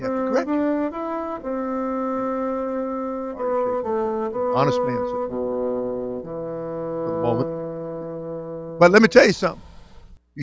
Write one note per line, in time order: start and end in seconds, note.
0.00 0.45 C4
0.45 0.91 D4
0.91 1.39 E4
1.43 3.36 C4
3.36 3.82 B3
3.82 4.31 A3
4.31 5.28 B3
5.28 6.22 B2
6.22 9.13 E3